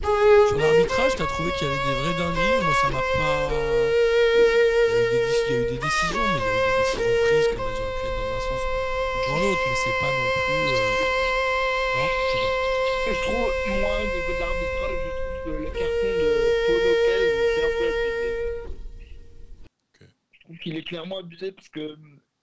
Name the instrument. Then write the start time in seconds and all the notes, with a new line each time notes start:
viola
0.03 G#4
0.58 A#4
0.88 C5
1.19 C#5
2.35 C5
2.61 C#5
2.92 C5
3.49 A#4
5.82 D#5
6.14 C#5
6.38 C5
6.98 A#4
7.58 C5
15.73 A#4